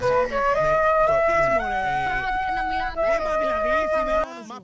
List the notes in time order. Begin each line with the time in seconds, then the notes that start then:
0.00 B4
0.30 C#5
0.55 D#5
1.07 E5
1.59 F#5
2.95 E5
3.18 D#5